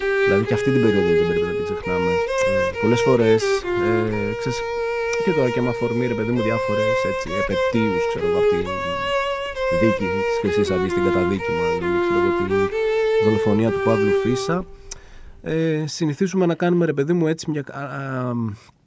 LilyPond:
\new Staff \with { instrumentName = "violin" } { \time 4/4 \tempo 4 = 132 g'4 gis'2. | ais'4 c''4 ais'4 a'8 g'8 | f'4 ais'2.~ | ais'2 c''2 |
cis''8 c''8 ais'4 gis'4 cis''4~ | cis''4 c''4 ais'4 gis'8 fis'8 | f'4 ais'4 f'4. g'8 | a'2 g'2 | }